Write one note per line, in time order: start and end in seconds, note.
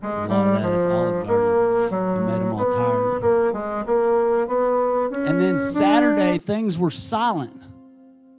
0.02 0.28 G#3
0.28 0.60 G3
0.61 1.24 F3
1.27 1.90 A#3
1.90 2.54 F#3
2.56 3.20 B3
3.21 3.53 A#3
3.53 3.84 G#3
3.86 4.47 A#3
4.47 5.09 B3
5.09 5.73 C#4
5.73 6.37 D4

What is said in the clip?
a lot of that at the Olive Garden. It made them all tired. And then Saturday, things were silent.